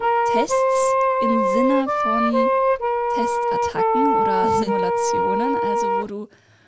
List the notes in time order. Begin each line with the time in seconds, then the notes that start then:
0.00 A#4
0.48 C5
1.85 D5
2.31 C5
2.79 A#4
3.73 A4
4.64 A#4